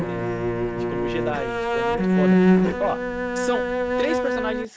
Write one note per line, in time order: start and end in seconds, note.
0.00 1.33 A#2
1.35 1.98 A#3
1.98 2.65 F#3
2.71 4.65 B3